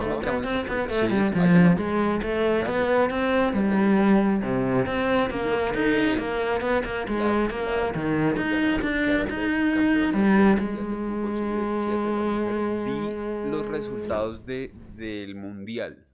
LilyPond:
\new Staff \with { instrumentName = "cello" } { \time 4/4 \tempo 4 = 136 a8 b8 c'8 b8 a8 g8 f4 | gis4 a4 b4 c'4 | g2 c4 c'4 | ais4 dis'4 ais4 b8 ais8 |
gis4 ais4 dis4 dis'4 | d'4 dis'2 g4 | gis1~ | gis1 | }